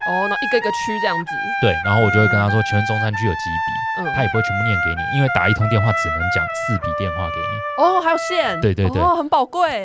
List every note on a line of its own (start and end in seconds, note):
0.00 0.61 G#5
0.61 1.23 A#5
1.26 1.84 G5
1.84 2.45 F5
2.47 3.09 G5
3.12 4.04 A5
4.04 4.34 G5
4.34 4.95 F5
4.96 5.27 G5
5.27 5.58 F5
5.60 6.19 E5
6.19 6.48 F5
6.48 6.78 E5
6.81 8.05 D5
8.05 8.67 E5